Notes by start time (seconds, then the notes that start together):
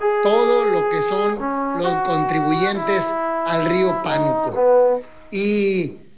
0.00 G#4
1.39 C#4
1.83 F#4
2.74 E4
4.07 D#4
4.54 B3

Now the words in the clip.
todo lo que son los contribuyentes al río Pánuco. Y